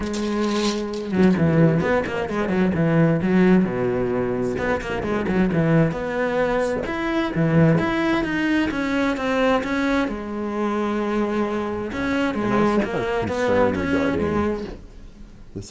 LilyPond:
\new Staff \with { instrumentName = "cello" } { \time 4/4 \tempo 4 = 131 gis2~ gis8 fis8 e4 | b8 ais8 gis8 fis8 e4 fis4 | b,2 b8 ais8 gis8 fis8 | e4 b2 e'4 |
e4 e'4 dis'4 cis'4 | c'4 cis'4 gis2~ | gis2 cis'4 gis4 | ais4 b4 cis'4 gis4 | }